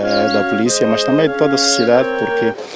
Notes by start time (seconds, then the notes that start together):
0.00 C#4 F4 C#5 F5
0.30 F#4
0.62 G#3 G#4 C5 D#5
1.25 C#4 C#5 F5
1.89 C4 A#4 G5
2.21 A#3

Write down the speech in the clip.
da polícia, mas também de toda a sociedade, porque